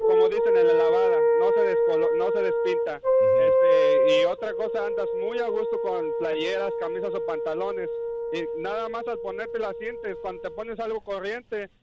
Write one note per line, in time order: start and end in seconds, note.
0.00 0.33 A4
0.33 3.03 A#4
3.03 4.38 C5
4.38 10.78 A#4